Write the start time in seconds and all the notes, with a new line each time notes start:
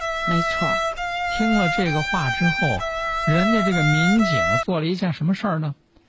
0.00 E5
0.97 F5
1.85 G5
2.79 E5
3.71 F5
4.18 E5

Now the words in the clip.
没错。听了这个话之后，人家这个民警做了一件什么事儿呢？